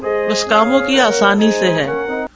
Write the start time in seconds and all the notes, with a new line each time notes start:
0.00 G#3 G#4 C5 D#5
0.46 C#4 C#5 F5
0.69 C4
0.92 A#3 A#4 F#5
1.36 G#3 D#4 C5 G#5
1.82 A#3 C#4 A#4 F#5
2.07 C4 D#4